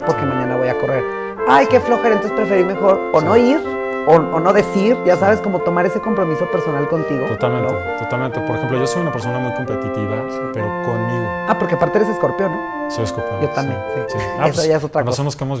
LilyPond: <<
  \new Staff \with { instrumentName = "trumpet" } { \time 4/4 \tempo 4 = 132 a'4 d''2 c''4 | d''4 e''4 f''2 | e''4 f''2.~ | f''4~ f''16 d''2 dis''8.~ |
dis''16 f''2 g''4 d''8.~ | d''16 g''4 e''2 a''8.~ | a''1~ | a''4 g''2 a''4 | }
  \new Staff \with { instrumentName = "horn" } { \time 4/4 f'2 ais'4 a'4 | g'2 f'4 g'4~ | g'4 a'2.~ | a'16 c''4 ais'2~ ais'8.~ |
ais'16 c''4 ais'2~ ais'8.~ | ais'16 d''4 c''2~ c''8.~ | c''1 | d''2 c''2 | }
  \new Staff \with { instrumentName = "trombone" } { \time 4/4 d'2 g'4 e'4 | d'4 c'8 b8 c'4 d'4 | c'1~ | c'16 f'2. g'8.~ |
g'16 c'4 d'4 dis'4 f'8.~ | f'16 d'4 g'2 f'8.~ | f'1~ | f'2 e'4 f'4 | }
  \new Staff \with { instrumentName = "tuba" } { \time 4/4 d'8 c'8 ais8 a8 g4 a4 | b4 c'4 a4 b4 | c'4 f2.~ | f16 a4 ais4 a4 g8.~ |
g16 a4 ais4 dis4 ais8.~ | ais16 b4 c'2 f8.~ | f2 f'4. e'8 | d'8 c'8 ais4. a8 g8 f8 | }
>>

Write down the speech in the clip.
porque mañana voy a correr. Ay, qué flojera, entonces preferí mejor o no ir o, o no decir, ya sabes, como tomar ese compromiso personal contigo. Totalmente, ¿no? totalmente. Por ejemplo, yo soy una persona muy competitiva, pero conmigo. Ah, porque aparte eres escorpión, ¿no? Soy escorpión. Yo también, sí. Ah, Eso ya es otra cosa. razón nos quedamos